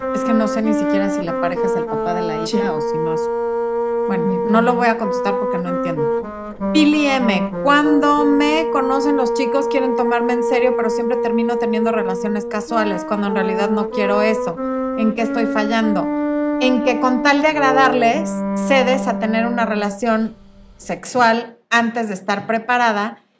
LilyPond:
\new Staff \with { instrumentName = "bassoon" } { \time 4/4 \tempo 4 = 96 c'4 d'4 c'8 ais8 a4 | ais1 | b4 c'8 ais8 gis8 g8 gis8 g8 | f8 dis8 ais2.~ |
ais1~ | ais16 dis'4 a4 b4 c'8.~ | c'16 cis'4 d'2~ d'8. | d4 g2. | }